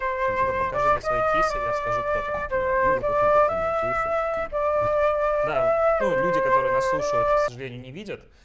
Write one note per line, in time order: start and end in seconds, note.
0.00 0.73 C5
0.73 0.98 D5
1.03 1.49 D#5
1.49 2.49 D5
2.50 3.00 C5
3.02 3.48 D5
3.48 4.48 E5
4.51 5.51 D5
5.51 6.00 E5
6.00 6.98 C5
6.98 7.48 D5